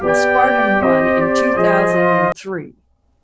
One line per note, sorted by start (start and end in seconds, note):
0.00 0.79 B3
0.00 1.54 G4
0.00 0.80 D5
0.00 0.82 G5
0.80 1.56 C4
0.80 2.32 C5
0.80 1.20 D#5
1.20 1.57 D5
1.56 2.32 F3
1.56 1.94 G#4
1.56 2.32 D#5
1.95 2.32 F4